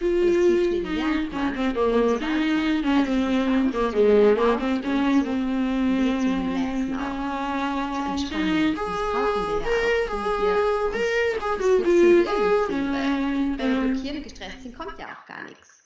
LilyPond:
\new Staff \with { instrumentName = "viola" } { \time 4/4 \tempo 4 = 137 f'2 dis'4 cis'8 c'8 | ais4 dis'4. cis'8 c'4~ | c'8 ais8 gis4 ais8 c'8 cis'4 | c'1 |
cis'2. dis'4 | gis'2 ais'4 gis'4~ | gis'4 ais'4 gis'8 fis'8 f'4 | gis'4 cis'2 c'4 | }